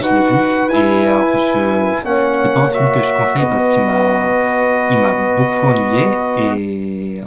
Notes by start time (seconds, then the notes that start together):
0.00 D#4 F#4 B4 F#5
0.67 E4 G#5
2.04 A#3 C#4 C#5 F#5
2.72 F#4 E5
3.38 B3 B4 D#5